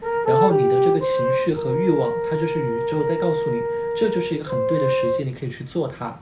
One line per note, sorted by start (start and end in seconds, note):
0.02 0.25 A#4
0.25 0.49 A4
0.49 0.99 G4
0.99 1.50 C5
1.54 4.46 A#4
4.46 5.22 C5